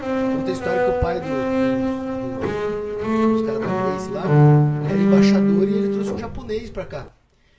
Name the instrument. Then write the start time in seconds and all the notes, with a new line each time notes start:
double bass
0.00 C4
0.61 B3
1.21 C4
2.44 G#3
3.02 A3
3.66 F#3
4.26 D3
4.87 G3